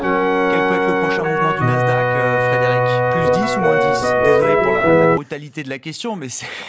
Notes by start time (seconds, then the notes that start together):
0.00 F#3 C#4 A#4 F#5
1.22 F#4 C#5
1.60 B2 B4 D#5
3.24 B3
3.41 E5
3.60 A#3 C#5 F#5
4.00 B3 B4 D#5
4.21 A3
4.40 G#3 E4 E5
4.58 F#3 A4
4.81 E3 B3 G#4